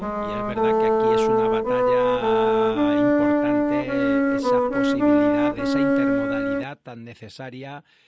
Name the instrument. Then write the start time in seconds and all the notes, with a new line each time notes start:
bassoon
0.00 G#3
0.54 A3
1.63 B3
2.20 A3
2.73 D4
3.86 C#4
4.42 B3
4.69 C#4
4.98 D4
5.57 C#4